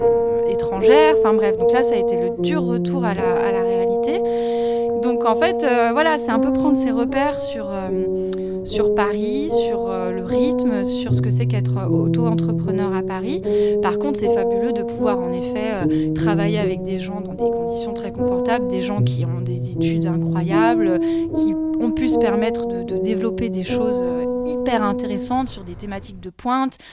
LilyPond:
\new Staff \with { instrumentName = "tuba" } { \time 4/4 \tempo 4 = 76 ais4 a4 ais4 f4 | ais1 | c'4 cis'4 fis4 gis4 | ais4 b4 b,4 e4 |
fis4 gis4 ais4 b4 | dis8 e8 fis4 ais4 b4 | b,4 e4 e'4 dis'4 | ais4 fis4 b2 | }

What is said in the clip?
étrangère. Enfin bref, donc là, ça a été le dur retour à la, à la réalité. Donc en fait, voilà, c'est un peu prendre ses repères sur sur Paris, sur euh, le rythme, sur ce que c'est qu'être euh, auto-entrepreneur à Paris. Par contre, c'est fabuleux de pouvoir en effet euh, travailler avec des gens dans des conditions très confortables, des gens qui ont des études incroyables, qui ont pu se permettre de, développer des choses hyper intéressantes sur des thématiques de pointe.